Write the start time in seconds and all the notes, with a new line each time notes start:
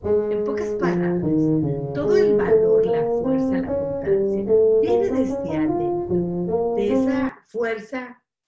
0.03 G#3
0.81 F3
1.22 D#3
1.62 C#3
2.02 G#3
2.47 A3
2.85 A#3
3.23 C4
3.67 C#4
4.05 G3
4.47 A3
4.86 A#3
5.10 C4
5.29 C#4
5.48 D#4
5.68 F4
6.09 F3
6.47 A#3
6.88 C4